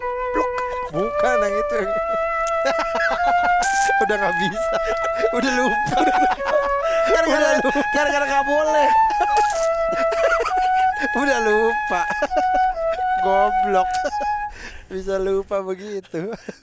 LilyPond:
\new Staff \with { instrumentName = "flute" } { \time 4/4 \tempo 4 = 132 b'2 d''2 | e''2. f''4 | g''4 gis''4 e''2 | gis''4 fis''4 cis''4 e''4 |
gis''2. a''4 | gis''4 e''2 fis''4 | gis''2. fis''4 | e''8 fis''2~ fis''8 gis''4 | }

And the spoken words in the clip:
Pluk. Bukan yang itu yang udah nggak bisa, udah lupa. Gara-gara gara-gara nggak boleh. Udah lupa. Goblok. Bisa lupa begitu.